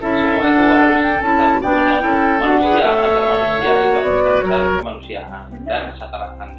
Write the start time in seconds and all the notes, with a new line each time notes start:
0.00 C#4 E4 A4 E5
0.40 D4 F#5
1.02 G5
1.20 C#4 E4 A5
1.61 B3 D4 D5 G5
1.98 C#4 E4 A4
2.41 D4 F#4 F#5
2.60 G#4 B4
2.81 A3 A4 C#5 E5
3.60 A#3 F#4 F#5
4.02 B3 D5
4.24 B4
4.41 F#3 A#4 C#5